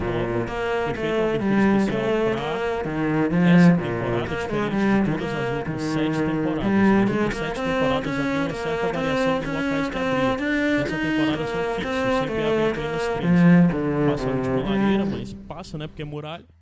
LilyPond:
\new Staff \with { instrumentName = "cello" } { \time 4/4 \tempo 4 = 127 ais,4 ais4 a4 g4 | a4 ais4 dis4 f4 | ais,4 ais8 gis8 g8. dis16 ais4 | dis2 g4 gis8 ais8 |
c'4 cis'4 ais4 c'4 | cis'4 c'4 d'4 dis'4 | ais4 c'4 a4 ais4 | f4 d4 c4 g4 | }